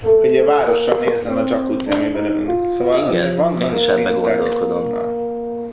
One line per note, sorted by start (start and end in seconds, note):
0.03 0.63 A3
0.63 1.25 A#3
1.28 1.86 C4
1.86 2.14 D4
2.14 2.45 D#4
2.47 3.09 F4
3.09 3.71 F3
3.71 5.72 A#3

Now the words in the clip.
hogy a városra nézzen a jacuzzi, amiben ülünk. Szóval Igen, vannak én is ebbe szintek. gondolkodom. Na.